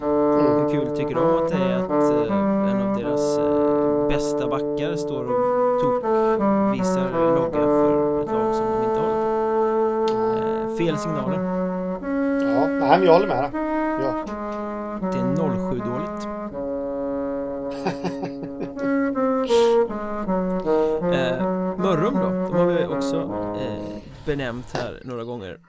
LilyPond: \new Staff \with { instrumentName = "bassoon" } { \time 4/4 \tempo 4 = 80 d4. e8 fis8 d8 g4 | d2. b4 | a8 g8 fis8 e8 d4 a4~ | a2~ a8 gis8 fis4 |
cis'2 dis'4 gis4 | fis4 gis4 cis2~ | cis4 cis'8 c'8 ais8 gis8 fis8 dis8 | f8 fis8 gis8 fis8 f8 cis8 gis,4 | }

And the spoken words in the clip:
Mm. Hur kul tycker de att det är att eh, en av deras eh, bästa backar står och tok visar logga för ett lag som de inte håller på? Eh, fel signaler. Ja, nej men jag håller med dig. Ja. Det är 07 dåligt. eh, Mörrum då, de har vi också eh, benämnt här några gånger.